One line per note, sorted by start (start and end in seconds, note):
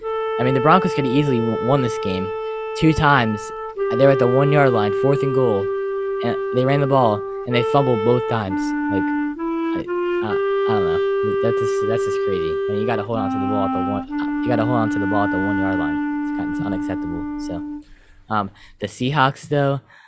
0.00 3.75 A4
3.76 7.48 G4
7.48 8.42 A4
8.46 9.35 D4
9.35 9.81 E4
9.84 10.27 F4
10.27 13.08 G4
13.11 14.05 C4
14.07 17.82 D4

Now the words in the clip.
I mean, the Broncos could have easily won this game two times. They were at the one yard line, fourth and goal, and they ran the ball and they fumbled both times. Like, I, uh, I don't know. That's just, that's just crazy. I mean, you got to hold on to the ball at the one. You got to hold on to the ball at the one yard line. It's kind of it's unacceptable. So, um, the Seahawks though,